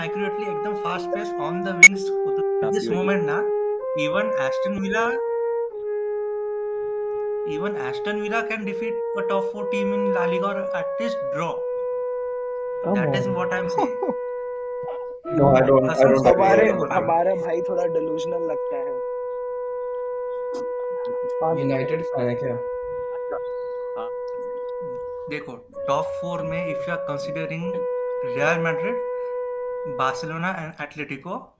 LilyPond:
\new Staff \with { instrumentName = "horn" } { \time 4/4 \tempo 4 = 63 gis'4 f'4 g'4 gis'4 | c''4 ais'4 gis'2~ | gis'4 ais'4 b'4 cis''4 | b'1 |
e''8 dis''8 cis''4 b'2~ | b'1~ | b'2. cis''4~ | cis''4 b'2. | }